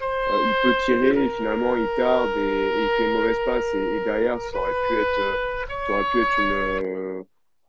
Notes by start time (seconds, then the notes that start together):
0.00 C5
1.15 A#4
4.52 B4
5.69 C#5